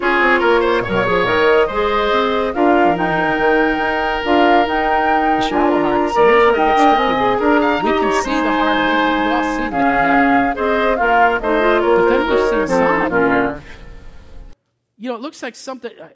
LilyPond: <<
  \new Staff \with { instrumentName = "flute" } { \time 4/4 \tempo 4 = 142 cis''2. dis''4~ | dis''2 f''4 g''4~ | g''2 f''4 g''4~ | g''4 gis''8 ais''2 g''8~ |
g''8 gis''4 ais''2 gis''8~ | gis''2. f''4~ | f''4 dis''4 f''4 dis''4 | cis''8 c''8 cis''4 c''4 ais'4 | }
  \new Staff \with { instrumentName = "oboe" } { \time 4/4 gis'4 ais'8 c''8 cis''2 | c''2 ais'2~ | ais'1~ | ais'2~ ais'8 d''4 dis''8~ |
dis''4. ais'8 f''8 dis''8 cis''8 c''8~ | c''2. gis'4~ | gis'4 c''4 f'4 c''4 | ais'2 a'4 f'4 | }
  \new Staff \with { instrumentName = "clarinet" } { \time 4/4 f'2 ais'8 gis'8 ais'4 | gis'2 f'4 dis'4~ | dis'2 f'4 dis'4~ | dis'4 f'4. ais'4.~ |
ais'4 gis'4. g'4 dis'8~ | dis'2. cis'4~ | cis'4 gis'4 ais'4 dis'8 f'8~ | f'4 fis'8 dis'8 c'8 cis'16 dis'16 cis'4 | }
  \new Staff \with { instrumentName = "bassoon" } { \time 4/4 cis'8 c'8 ais4 fis8 f8 dis4 | gis4 c'4 d'4 dis'4 | dis4 dis'4 d'4 dis'4~ | dis'4 d'4. ais4 dis'8 |
d'8 c'4 d'4 dis'4 gis8~ | gis2. cis'4~ | cis'4 c'4 ais4 a4 | ais4 dis4 f4 ais,4 | }
>>